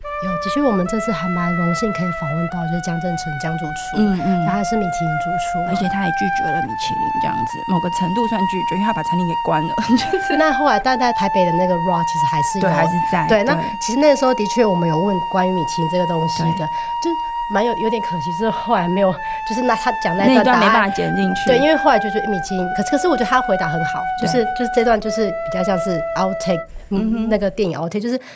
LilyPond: \new Staff \with { instrumentName = "flute" } { \time 4/4 \tempo 4 = 72 d''4 e''2 fis''4~ | fis''4 f''2 g''4 | a''4 ais''2. | g''4 a''4 ais''4 a''4 |
ais''1~ | ais''2. a''4~ | a''4 g''2 fis''4~ | fis''2 e''2 | }